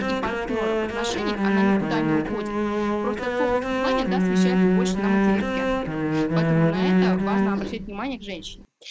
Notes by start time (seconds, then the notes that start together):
0.00 C4
0.25 A#3
0.48 A3
0.89 A#3
1.16 G#3
1.37 G3
1.80 D#3
2.28 G#3
3.18 B3
3.62 C4
4.06 F#3
4.94 G3
5.41 C4
5.86 D#3
6.30 E3
6.73 F#3
7.18 G3